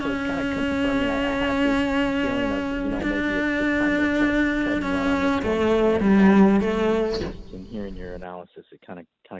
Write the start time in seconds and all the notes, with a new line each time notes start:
0.00 C#4
3.03 D4
4.82 C#4
5.42 A3
6.00 G3
6.60 A3